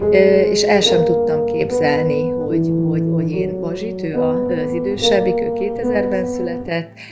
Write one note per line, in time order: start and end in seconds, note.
0.00 0.83 G#3
0.85 1.68 A#3
1.69 2.48 B3
2.48 3.32 E3
3.32 4.13 F#3
4.13 4.97 B3
5.01 5.82 A#3
5.82 6.66 B3